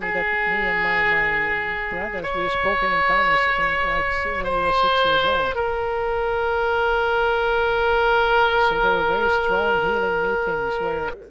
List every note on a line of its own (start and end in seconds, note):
0.01 2.22 G#4
2.22 4.43 C#5
4.43 5.55 C5
5.55 11.11 A#4